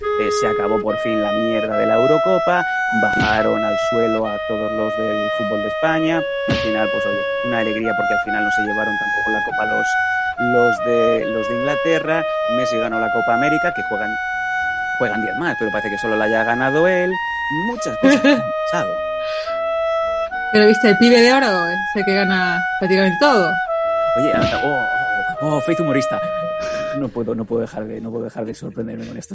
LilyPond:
\new Staff \with { instrumentName = "clarinet" } { \time 4/4 \tempo 4 = 71 gis'4 dis''4 e''4 fis''4 | e''4 dis''2~ dis''16 cis''8.~ | cis''4~ cis''16 f''8 fis''8 gis''4 fis''8.~ | fis''16 f''8 dis''8 cis''4 dis''4 f''8.~ |
f''16 fis''2 gis''4.~ gis''16~ | gis''16 ais''8. dis''2 e''4 | fis''4 gis''4 fis''4 gis''8 fis''8 | e''4 fis''4 dis''2 | }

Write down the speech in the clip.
eh, se acabó por fin la mierda de la Eurocopa, bajaron al suelo a todos los del fútbol de España. Al final, pues oye, una alegría porque al final no se llevaron tampoco la Copa los, los, de, los de Inglaterra. Messi ganó la Copa América, que juegan juegan 10 más, pero parece que solo la haya ganado él. Muchas cosas han pasado. Pero viste, el pibe de oro es que gana prácticamente todo. Oye, ah, oh, oh, oh, Faith humorista. No puedo, no puedo dejar de, no puedo dejar de sorprenderme con esto.